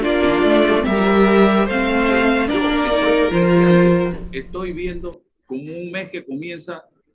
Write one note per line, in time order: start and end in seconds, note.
0.00 0.42 A#3
0.00 0.82 D4
0.00 0.84 F4
0.00 0.84 D5
0.42 0.83 A3
0.84 1.67 G3
0.84 1.68 G4
0.84 1.65 A#4
0.84 1.67 E5
1.65 2.49 A3
1.65 2.47 C4
1.65 2.47 C5
1.65 2.48 F5
2.47 3.30 A#3
2.47 2.88 D4
2.47 4.12 A#4
2.47 3.30 D5
2.91 3.30 D#4
3.30 4.12 F3
3.30 4.12 F4
3.30 4.14 C5